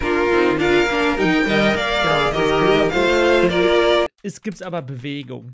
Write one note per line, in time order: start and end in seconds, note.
0.00 0.31 A#3
0.00 0.29 D4
0.00 0.59 F4
0.00 0.57 A#4
0.31 0.57 C4
0.31 0.58 D#4
0.57 0.86 D4
0.57 0.87 F4
0.57 1.46 A#4
0.57 1.17 F5
0.86 1.16 A#3
0.86 1.18 D4
1.16 1.45 D#4
1.16 1.76 G5
1.45 1.74 G3
1.45 2.03 A#4
1.45 1.76 D#5
1.75 2.30 A#3
1.75 2.33 D5
1.75 2.31 F5
2.06 2.33 G#4
2.30 2.89 D#3
2.30 2.91 G4
2.30 2.92 A#4
2.30 2.89 D#5
2.89 3.49 A3
2.89 4.06 F4
2.89 3.49 C5
2.89 3.47 F5
3.49 4.06 A#3
3.49 4.06 A#4
3.49 4.06 D5